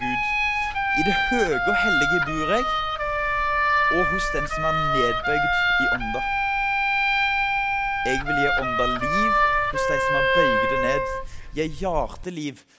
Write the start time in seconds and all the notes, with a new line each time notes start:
0.00 G#5
0.74 G5
1.50 F5
2.26 D#5
2.98 D5
4.49 D#5
5.23 F5
5.99 G5
8.25 F5
8.61 D#5
8.99 D5
9.73 C5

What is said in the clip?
Gud. I det høye og hellige bor jeg, og hos den som er nedbøyd i ånda. Jeg vil gi ånda liv hos de som er bøyde ned, gi hjerteliv